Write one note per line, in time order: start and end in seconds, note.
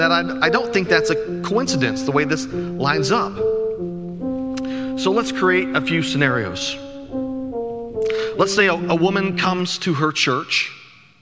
0.00 0.41 C4
0.41 0.83 A#3
0.86 1.25 A3
1.25 1.66 F3
1.66 2.49 C4
2.51 2.91 F3
2.91 3.32 G3
3.36 3.77 A3
3.77 4.19 F3
4.20 6.25 C4
6.25 7.08 C#4
7.11 7.52 C4
7.52 7.93 A#3
7.94 8.34 A3
8.34 8.76 G3
8.77 9.59 F3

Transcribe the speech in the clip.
And I, I don't think that's a coincidence, the way this lines up. So let's create a few scenarios. Let's say a, a woman comes to her church